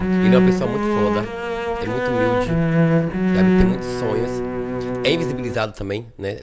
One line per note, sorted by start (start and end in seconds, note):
0.00 0.61 F#3
0.61 1.23 G#3
1.23 1.85 A#3
1.86 2.46 B3
2.46 3.08 E3
3.13 3.72 F#3
3.72 5.56 B2